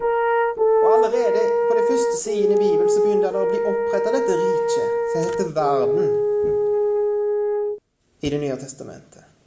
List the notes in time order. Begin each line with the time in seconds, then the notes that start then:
0.00 A#4
0.57 A4
1.10 A#4
2.25 G#4
3.30 A#4
5.58 G#4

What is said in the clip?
Og allerede på de første sidene i Bibelen så begynner det å bli oppretta dette riket, som heter verden, i Det nye testamentet.